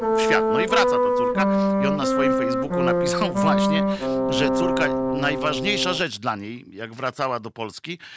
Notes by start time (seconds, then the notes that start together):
0.00 A3
0.68 B3
1.34 G3
1.99 C4
2.69 F3
3.33 G3
3.98 C3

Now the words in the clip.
w świat. No i wraca ta córka i on na swoim Facebooku napisał właśnie, że córka, najważniejsza rzecz dla niej, jak wracała do Polski,